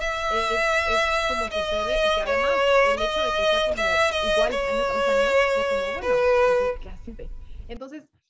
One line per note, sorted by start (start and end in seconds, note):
0.00 1.50 E5
1.50 2.25 D#5
2.25 2.97 C#5
2.97 3.72 D#5
3.77 4.11 E5
4.11 4.49 D#5
4.51 6.01 C#5
6.01 6.76 B4